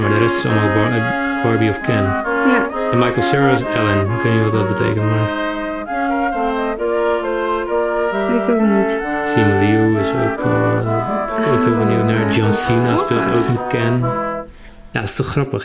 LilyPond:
<<
  \new Staff \with { instrumentName = "flute" } { \time 4/4 \tempo 4 = 133 cis''4 dis''4 f''2 | dis''4 cis''4 dis''4 f''4 | dis''4 cis''2 dis''4~ | dis''4 f''4. dis''8 d''4 |
c''4 d''4 e''2 | fis''2 e''4 d''4 | e''8 d''8 cis''4 b'4 a'4 | gis'4 fis'2 e'4 | }
  \new Staff \with { instrumentName = "oboe" } { \time 4/4 gis'1~ | gis'8 fis'8 f'4 dis'4 gis'8 ais'8 | c''4 gis'4 ais'4 c''4~ | c''4 gis'8 ais'8 c''4 ais'4 |
c''4 ais'2 a'4~ | a'2~ a'8 g'8 fis'4 | e'2.~ e'8 fis'8~ | fis'8 e'4. dis'4 e'4 | }
  \new Staff \with { instrumentName = "clarinet" } { \time 4/4 f'4 dis'4 cis'2 | c'4 cis'4 gis'8 fis'8 f'8 cis'8 | dis'4 f'4 fis'8 f'8 dis'4~ | dis'4 cis'4 c'4 f'4~ |
f'2 g'4 cis'4 | d'2 cis'4 d'4 | b4 a4 b4 cis'8 b8~ | b4 cis'4 b8 a8 gis4 | }
  \new Staff \with { instrumentName = "bassoon" } { \time 4/4 cis'4 c'4 cis'4 cis4 | gis4 ais4 c'4 cis'4 | gis4 cis4 fis4 gis4~ | gis4 cis'4 a4 ais4 |
a4 ais4 g4 a4 | d2 a4 b4 | gis4 a4 gis4 cis8 dis8 | e4 a,4 b,4 e4 | }
>>